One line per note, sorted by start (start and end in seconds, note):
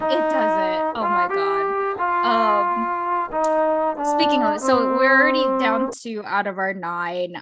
0.00 0.96 D#4
1.02 1.29 F4
1.29 1.95 G4
1.98 3.30 F4
3.31 3.96 D#4
3.96 4.60 D4
4.60 5.92 C4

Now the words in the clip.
It doesn't. Oh my god. Um speaking of so we're already down to out of our nine.